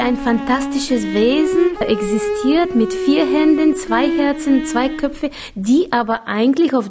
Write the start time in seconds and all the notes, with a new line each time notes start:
0.00 C#4
0.88 D#4
1.29 F#4
1.75 G#4
2.58 F#4
3.87 E4
4.31 D#4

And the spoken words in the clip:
ein fantastisches Wesen existiert mit vier Händen, zwei Herzen, zwei Köpfe, die aber eigentlich auf